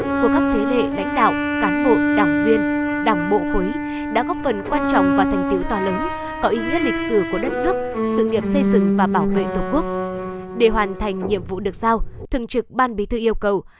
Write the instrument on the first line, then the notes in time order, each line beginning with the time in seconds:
double bass
0.00 C#4
0.91 D4
4.68 C#4
5.61 D#4
6.52 E4
7.48 B3
7.94 A3
8.41 G3
9.35 F#3